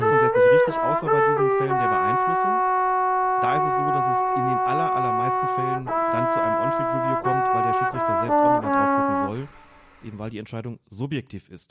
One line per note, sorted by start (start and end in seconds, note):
0.00 0.33 A4
0.33 0.68 B4
0.68 1.03 E4
1.06 1.36 A4
1.36 1.69 G4
1.69 5.82 F#4
5.88 7.24 E4
7.24 7.93 F#4
7.93 8.27 E4
8.27 8.61 D4
8.62 9.31 C#4